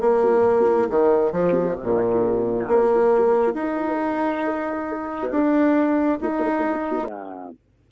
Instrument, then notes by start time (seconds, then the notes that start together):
bassoon
0.00 A#3
0.89 D#3
1.32 F3
1.82 A#2
2.67 A#3
3.53 D#4
5.30 D4
6.20 D#4